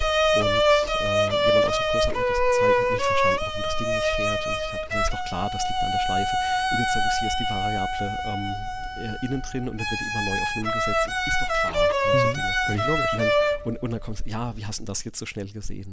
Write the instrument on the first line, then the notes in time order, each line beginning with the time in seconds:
violin
0.00 D#5
0.41 D5
0.87 D#5
1.30 D5
1.68 D#5
2.14 B4
2.98 C#5
3.37 D#5
4.90 E5
5.10 F#5
9.78 G#5
10.65 E5
11.07 F#5
11.48 E5
11.74 D5
11.91 C#5
12.34 F#5
12.77 E5
13.18 D5